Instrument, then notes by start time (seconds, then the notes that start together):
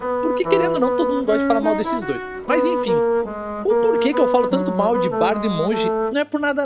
bassoon
0.00 B3
0.43 E3
0.80 B3
1.26 C#4
1.62 D#4
1.83 E4
2.01 F#4
2.47 B3
2.86 A#3
3.24 G#3
3.68 A#3
4.11 B3
4.50 F#3
4.92 B3
5.10 A3
5.29 G#3
5.71 A3